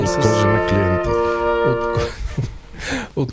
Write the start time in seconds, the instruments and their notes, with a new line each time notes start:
0.00 bassoon F3, clarinet F4, oboe A4, flute D5
0.54 flute D#5
1.05 bassoon A#3, oboe A#4, flute D5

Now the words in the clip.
е от с... кожа на клиента. От, от